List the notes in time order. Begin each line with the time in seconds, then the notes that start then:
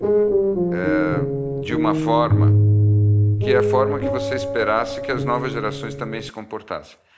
0.01 G#3
0.30 G3
0.55 F3
0.82 D#3
1.11 C#3
1.68 D#3
2.29 G#2
3.41 G#3
4.01 C#4
5.15 C#3